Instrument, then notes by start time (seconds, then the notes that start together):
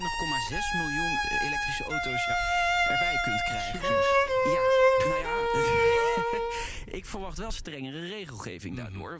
violin
0.00 A#5
0.51 G#5
1.89 F5
3.81 C#5
4.27 C5
5.24 A#4